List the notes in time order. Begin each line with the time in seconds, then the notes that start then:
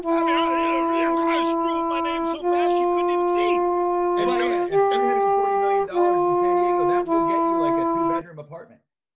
0.00 E4
2.38 F4
4.68 G4
5.89 F4
7.03 E4